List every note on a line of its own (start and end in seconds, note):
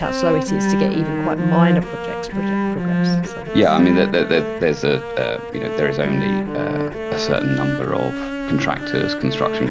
0.02 0.47 C4
0.47 0.92 G3
0.92 1.37 D#3
1.37 1.82 F3
1.82 2.28 A#3
2.32 2.77 G3
2.77 3.23 F3
3.26 3.46 A#3
3.46 3.67 A3
3.67 4.13 G3
4.16 4.62 A3
4.62 5.53 A#3
5.53 5.99 A3
6.03 6.46 G3
6.46 6.92 D3
6.93 7.37 A3
7.37 7.83 D4
7.84 8.77 C#4
8.79 9.21 D4
9.21 9.67 A3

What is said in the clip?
how slow it is to get even quite minor projects project progress so yeah i mean there, there, there's a uh, you know there is only uh, a certain number of contractors construction